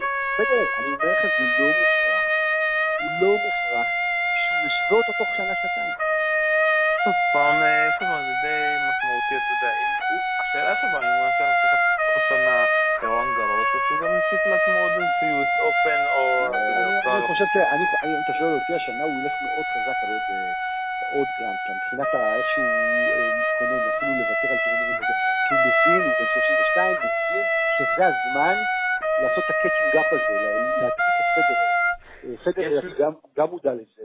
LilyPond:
\new Staff \with { instrumentName = "trumpet" } { \time 4/4 \tempo 4 = 60 cis''4 dis''2 f''4~ | f''2 dis''4 f''4 | fis''4 gis''4 fis''4 f''4 | dis''4 cis''4 dis''4 f''4~ |
f''8 fis''8 gis''4 fis''2~ | fis''2 dis''2 | e''4 fis''8 e''8 dis''4 e''4 | fis''4 dis''2 f''4 | }